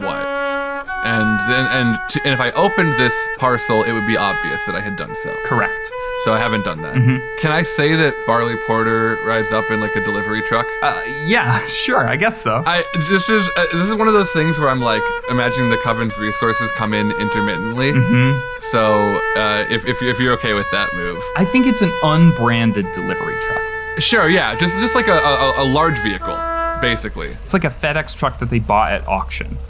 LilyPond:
\new Staff \with { instrumentName = "oboe" } { \time 4/4 \tempo 4 = 71 cis'4 fis'4. gis'8 a'4 | gis'2 a'4 b'4 | a'1~ | a'2. cis''4~ |
cis''8 b'4 ais'8 b'4 cis''4 | ais'4 b'4 a'4. b'8 | cis''4 b'2 a'4~ | a'8 gis'8 a'4. gis'8 e'4 | }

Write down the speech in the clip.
what. And then and to, and if I opened this parcel, it would be obvious that I had done so. Correct. So I haven't done that. Mhm. Can I say that Barley Porter rides up in like a delivery truck? Uh, yeah, sure. I guess so. I this is uh, this is one of those things where I'm like imagining the coven's resources come in intermittently. hmm So uh, if if if you're okay with that move, I think it's an unbranded delivery truck. sure, yeah, just just like a a, a large vehicle, basically. It's like a FedEx truck that they bought at auction.